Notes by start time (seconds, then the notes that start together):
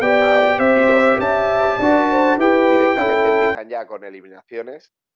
0.00 B3 G4 D5 G5
0.58 C4 C5 E5
1.18 C#4 E5 A5
1.78 D4 F#4 D5
2.10 C5
2.37 E4 G4 B4 G5
2.97 C#4 E4 A4